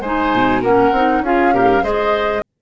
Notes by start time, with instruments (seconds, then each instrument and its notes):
0.00 bassoon G#3, clarinet D#4, oboe C5, flute G#5
0.61 bassoon A#3, clarinet C#4, oboe A#4, flute F#5
0.91 bassoon C4, clarinet D#4
1.20 bassoon C#4, clarinet F4, oboe G#4, flute F5
1.53 clarinet G4, oboe A#4
1.82 bassoon G#3, clarinet G#4, oboe C5, flute D#5